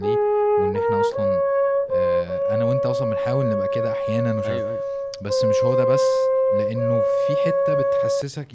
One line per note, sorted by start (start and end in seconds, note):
0.01 0.74 G#4
0.74 1.11 A#4
1.12 1.87 C#5
1.89 2.26 C5
2.26 5.26 C#5
5.26 6.74 C5
6.74 8.22 C#5